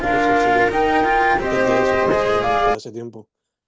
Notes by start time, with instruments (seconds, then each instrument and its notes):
0.00 double bass D4, cello F4, viola A#4, flute F5
0.69 cello D#4, double bass D#4, flute G5
1.04 cello F4
1.37 double bass C4, cello G4, viola C5, flute D#5
2.08 double bass G#3, cello G#4
2.41 viola D5, flute F5